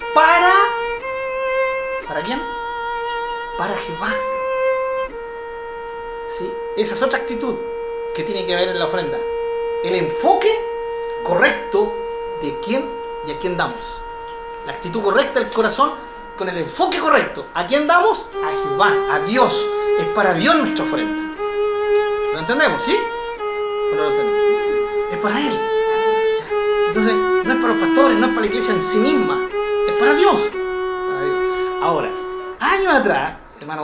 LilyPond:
\new Staff \with { instrumentName = "violin" } { \time 4/4 \tempo 4 = 59 ais'4 c''4 ais'2 | c''4 ais'2.~ | ais'1~ | ais'1~ |
ais'2 g'4 gis'4 | dis'4 gis'4 ais'4 gis'4~ | gis'4 a'4 gis'8 fis'8 e'4 | fis'4 gis'4 fis'2 | }